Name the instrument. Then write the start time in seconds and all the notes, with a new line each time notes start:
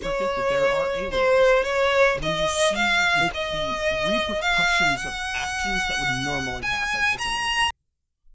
violin
0.02 C#5
1.11 C5
1.63 C#5
2.22 D#5
2.75 F5
3.34 D#5
4.41 F5
4.96 F#5
6.62 G#5
7.18 A#5